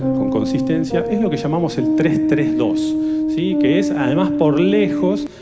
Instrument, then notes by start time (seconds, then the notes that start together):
tuba
0.00 C4
0.89 A#3
1.76 D#4
3.50 D4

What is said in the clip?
con consistencia es lo que llamamos el 332 que es además por lejos